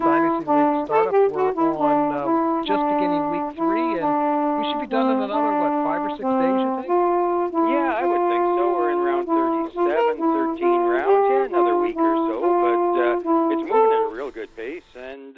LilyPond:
\new Staff \with { instrumentName = "saxophone" } { \time 4/4 \tempo 4 = 136 e'4 d'4 a'8 g'8 fis'8 e'8 | d'4 e'4 d'2 | e'4 d'2 c'4 | d'2 c'4. f'8~ |
f'4 e'4 f'2~ | f'4 e'4 f'8 ais'8 e'4 | f'4 g'4 f'4 e'4 | f'2 e'4 a'4 | }